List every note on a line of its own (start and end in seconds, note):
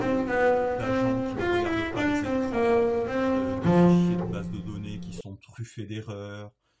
0.00 0.27 C4
0.27 0.80 B3
0.80 1.36 C4
1.39 1.64 F4
1.64 1.92 E4
1.96 2.24 D4
2.24 2.51 C4
2.51 3.07 A#3
3.07 3.63 C4
3.64 4.20 F3